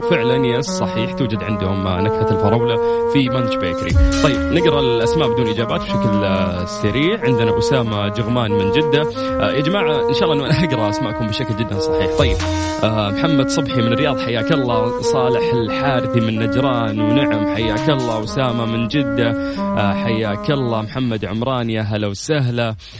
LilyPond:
\new Staff \with { instrumentName = "bassoon" } { \time 4/4 \tempo 4 = 92 ais4 fis4 gis4 a4 | ais4 c'4 cis'4 ais4~ | ais8 gis8 g4 gis4 ais4 | gis4 ais4 c'4 ais4 |
dis'2 dis4 dis'4 | cis'4 c'4 cis'8 b8 ais4 | c'4 cis'4 d'4 dis'4 | gis4 cis'4 g4 gis4 | }